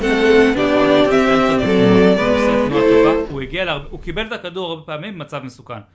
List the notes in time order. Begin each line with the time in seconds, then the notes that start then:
0.00 A3 C4 A4 F#5
0.53 B3 D4 G4 D5
1.05 C4 E5
1.58 D5
1.64 F#3 A4
2.17 G#3 B3 B4
2.71 A3 E4 A4 C5